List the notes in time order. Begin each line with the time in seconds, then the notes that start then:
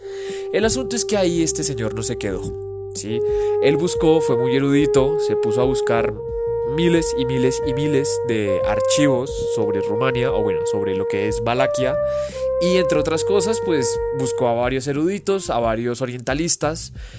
0.00 G4
3.06 G#4
3.84 A#4
4.60 G#4
6.15 A#4
8.44 C5
9.24 A#4
11.54 D5
12.32 C5
13.09 A#4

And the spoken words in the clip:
El asunto es que ahí este señor no se quedó. ¿Sí? Él buscó, fue muy erudito, se puso a buscar miles y miles y miles de archivos sobre Rumania, o bueno, sobre lo que es Valaquia, y entre otras cosas, pues buscó a varios eruditos, a varios orientalistas,